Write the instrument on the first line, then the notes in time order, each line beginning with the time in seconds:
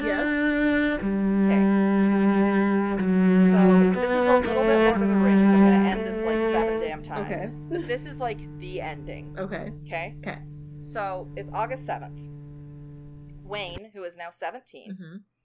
cello
0.00 D4
1.01 G3
2.98 F#3
3.94 B3
4.45 A3
4.93 G3
5.93 A3
6.88 D3